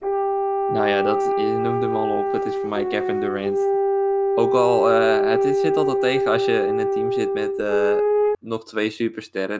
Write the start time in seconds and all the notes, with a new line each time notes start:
0.02 G4
2.73 F#4
3.42 G4
7.67 G#4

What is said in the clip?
Nou ja, dat, je noemde hem al op. Het is voor mij Kevin Durant. Ook al, uh, het is, zit altijd tegen als je in een team zit met uh, nog twee supersterren.